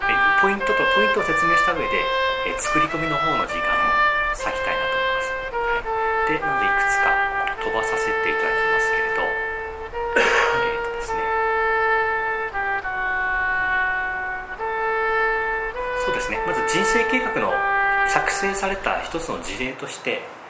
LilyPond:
\new Staff \with { instrumentName = "oboe" } { \time 4/4 \tempo 4 = 103 g'4 c''4 d''4 c''4~ | c''8 d''8 e''4 d''4. c''8~ | c''4. ais'8 a'4 g'4~ | g'4 a'2.~ |
a'4 ais'2 a'4~ | a'4. g'8 fis'2~ | fis'4 a'2 b'4 | a'2 g'2 | }